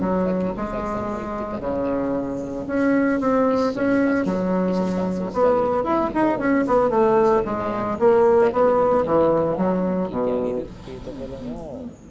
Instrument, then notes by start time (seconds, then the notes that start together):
bassoon
0.00 F#3
0.56 G#3
1.59 C#3
2.67 C#4
3.20 C4
3.74 C#4
4.25 F#3
5.33 B3
5.83 E4
6.14 D#4
6.38 C#4
6.67 B3
6.89 A3
7.45 G#3
7.98 A#3
8.52 B3
9.05 E3
9.56 F#3
10.09 B2